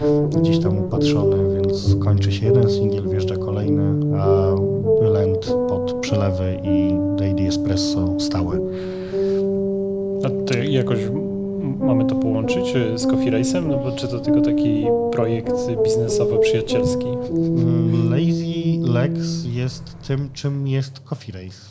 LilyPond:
\new Staff \with { instrumentName = "tuba" } { \time 4/4 \tempo 4 = 99 d8 e8 fis8 d8 g4 g,4 | g4 fis4 d4 g4 | a4 b4 cis'4 d'4~ | d'2 fis4 g4~ |
g2.~ g8 c'8~ | c'8 b4 c'4 cis'4 d'8~ | d'8 ais4 b8 a8 gis8 a8 b8~ | b8 e2.~ e8 | }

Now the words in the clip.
gdzieś tam upatrzony, więc kończy się jeden singiel, wjeżdża kolejny, a blend pod przelewy i daily espresso stałe. A ty jakoś mamy to połączyć e, z Coffee Race'em? No bo czy to tylko taki projekt biznesowo-przyjacielski? Mm, Lazy Legs jest tym, czym jest Coffee Race.